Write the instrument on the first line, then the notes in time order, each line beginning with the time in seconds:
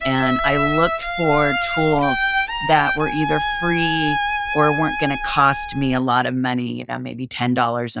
violin
0.00 E5
1.00 F5
2.02 G5
2.47 A#5
2.75 G5
3.00 G#5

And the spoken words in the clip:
And I looked for tools that were either free or weren't going to cost me a lot of money, you know, maybe $10 a